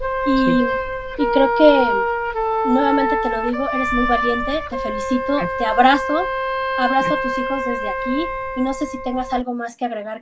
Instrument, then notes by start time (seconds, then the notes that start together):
oboe
0.00 C5
1.18 A#4
2.34 A4
3.52 D5
4.71 C5